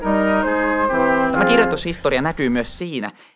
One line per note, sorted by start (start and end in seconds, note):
0.00 0.44 G3
0.00 0.87 D#4
0.00 0.45 A#4
0.00 0.42 D#5
0.42 0.89 G#3
0.42 0.88 G#4
0.42 1.30 C5
0.87 1.35 E3
0.87 1.76 C4
0.87 1.32 G4
1.33 1.80 F3
1.33 1.77 F4
1.33 1.78 G#4